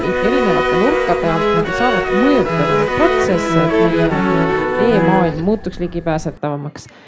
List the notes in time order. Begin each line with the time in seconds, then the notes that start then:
0.00 B3 F#4 B4 D#5
0.80 A#3
1.23 G#3 G#4 E5
1.63 A#3 F#4 C#5 F#5
2.03 B3 B4 D#5
2.44 E3 G#4 E5
2.69 G#3
2.86 B3 F#4 D#5
3.07 A3
3.29 G#3 E4 E5
3.49 E3
3.68 A3 A4 C#5
3.91 E3 G#4 B4
4.09 F#3 C#4 F#4 A4
4.30 E3
4.52 D#3 B3
4.74 B2
4.89 E3 E4 G#4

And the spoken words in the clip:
erinevate nurkade alt nagu saavad mõjutada neid protsesse, et meie e-maailm muutuks ligipääsetavamaks.